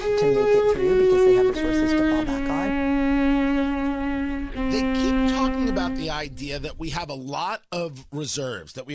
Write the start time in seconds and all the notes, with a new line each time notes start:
0.00 G#4
0.77 F#4
1.54 D#4
2.25 C#4
4.54 C4